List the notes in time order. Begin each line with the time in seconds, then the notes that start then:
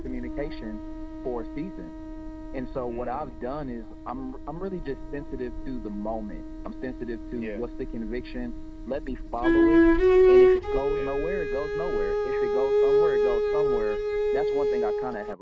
0.00 D#4
9.43 E4
9.98 F#4
10.63 G#4